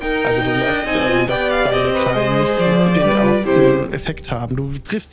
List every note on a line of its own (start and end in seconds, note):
0.00 0.44 D#4
0.00 0.66 D#4
0.00 0.41 A#4
0.00 0.85 G5
0.41 0.84 A#4
0.41 1.27 D#5
0.66 0.84 D4
0.84 1.27 C4
0.84 1.05 D#4
0.84 1.28 G#5
1.07 1.28 F4
1.28 1.71 B3
1.28 2.12 G4
1.28 1.92 D5
1.28 1.50 G5
1.50 1.71 F5
1.72 2.14 C4
1.72 2.57 D#5
1.93 2.14 B4
2.12 2.57 G#3
2.12 2.97 G#4
2.12 3.00 C5
2.58 3.01 F3
2.58 3.45 D5
2.99 3.44 G3
2.99 3.20 G4
2.99 3.44 B4
3.21 3.43 F4
3.44 3.87 C3
3.44 3.87 E4
3.44 3.87 G4
3.44 3.88 C5